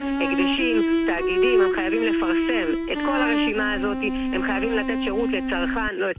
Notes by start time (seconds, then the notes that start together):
0.00 C#4
0.57 E4
1.17 F#4
1.74 E4
2.94 D4
3.53 C4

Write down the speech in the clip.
הקדשים, תאגידים, הם חייבים לפרסם את כל הרשימה הזאת, הם חייבים לתת שירות לצרכן, לא,